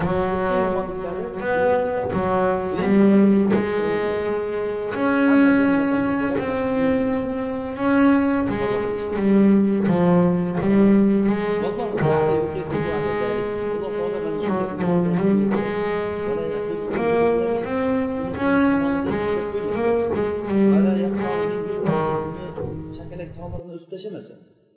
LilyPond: \new Staff \with { instrumentName = "double bass" } { \time 4/4 \tempo 4 = 85 fis2 b4 fis4 | g4 gis2 cis'4~ | cis'4 c'2 cis'4 | gis4 g4 f4 g4 |
gis4 dis4 gis2~ | gis8 fis8 f8 g8 gis2 | ais4 c'4 cis'4 gis4 | ais8 gis8 g4 gis4 dis4 | }